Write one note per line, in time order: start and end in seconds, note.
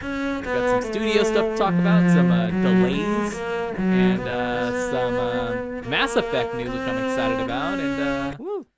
0.02 0.43 C#4
0.44 0.83 B3
0.83 1.66 A3
1.66 2.49 F3
2.51 2.92 F#3
2.93 3.31 G#3
3.31 3.73 A#3
3.77 4.17 F#3
4.17 5.83 B3
5.83 6.66 A#3
6.66 7.49 C4
7.49 8.33 C#4